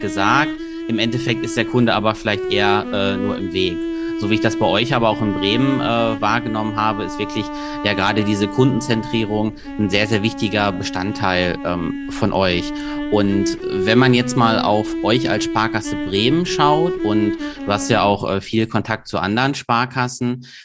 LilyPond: \new Staff \with { instrumentName = "viola" } { \time 4/4 \tempo 4 = 106 dis'4 e'2. | fis'4 b4 e'2~ | e'4 d'4. cis'8 d'4~ | d'1~ |
d'4 cis'2.~ | cis'2 d'4. e'8 | fis'4 b4 e'2 | d'8 e'8 fis'4 e'8. d'16 cis'4 | }